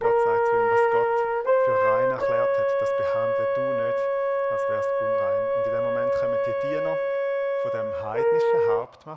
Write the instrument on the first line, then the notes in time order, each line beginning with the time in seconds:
horn
0.01 A#4
1.45 C5
2.19 C#5
8.14 A#4